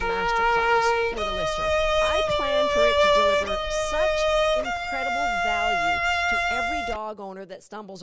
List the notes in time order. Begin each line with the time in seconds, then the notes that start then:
0.00 A#4
1.17 D#5
2.29 D5
3.46 D#5
4.64 F5